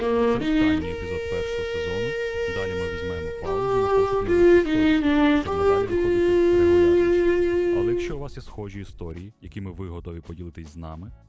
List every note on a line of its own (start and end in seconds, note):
0.00 0.40 A#3
0.40 0.81 D#4
0.81 3.45 A#4
3.45 4.26 G4
4.27 4.65 F4
4.65 5.02 D#4
5.02 5.42 D4
5.46 5.86 G4
5.89 8.12 F4